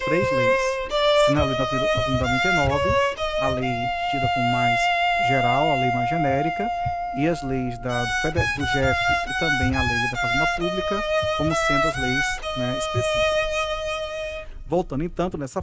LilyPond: \new Staff \with { instrumentName = "violin" } { \time 4/4 \tempo 4 = 133 c''2 d''4 dis''4~ | dis''4 f''4 cis''4 dis''4 | f''1~ | f''1~ |
f''4. fis''4 gis''8 fis''8 f''8~ | f''8 fis''4 gis''4 f''4 dis''8~ | dis''4. e''4 fis''4 dis''8~ | dis''1 | }